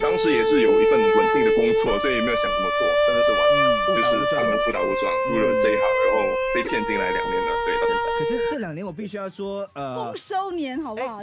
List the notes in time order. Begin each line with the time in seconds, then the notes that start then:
0.00 A4
1.87 D5
4.74 C5
6.67 A#4